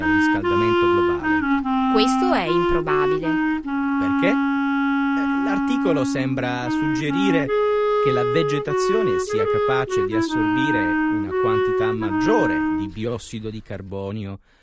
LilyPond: \new Staff \with { instrumentName = "clarinet" } { \time 4/4 \tempo 4 = 149 dis'4 f'2 dis'8 cis'8 | c'2 f'4 fis'4 | dis'4 cis'2.~ | cis'1~ |
cis'8 dis'4 cis'4 gis'4.~ | gis'4. fis'4. gis'16 a'16 gis'8~ | gis'8 fis'8 e'8 dis'2~ dis'8 | fis'4.~ fis'16 e'16 dis'2 | }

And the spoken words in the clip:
al riscaldamento globale. Questo è improbabile. Perché? Eh, l'articolo sembra suggerire che la vegetazione sia capace di assorbire una quantità maggiore di biossido di carbonio